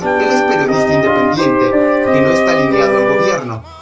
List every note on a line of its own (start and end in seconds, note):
0.00 0.68 B3
0.00 0.68 D4
0.00 1.35 G4
0.00 0.68 G5
0.68 1.01 C4
0.68 1.04 D#4
0.68 1.35 D#5
1.03 1.34 D4
1.03 1.38 F4
1.34 1.68 D#4
1.34 3.37 G4
1.34 1.70 C5
1.34 2.68 C5
1.71 2.05 D4
1.71 2.05 D5
2.05 2.71 C4
2.05 2.71 D#5
2.68 3.37 G3
2.68 3.36 B4
2.68 3.37 D5